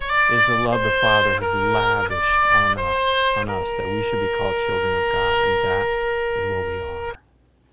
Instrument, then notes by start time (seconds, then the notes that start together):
oboe
0.00 D5
0.71 C5
1.41 A#4
2.09 D5
2.76 C5
3.47 A#4